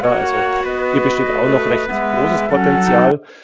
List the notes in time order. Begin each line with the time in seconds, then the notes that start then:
0.00 A#3 F#4 C#5 F#5
0.64 B3 B4 D#5
1.27 A3
1.86 G#3 B3 E5
2.49 F#3 C#4 A4 F#5
2.82 D#4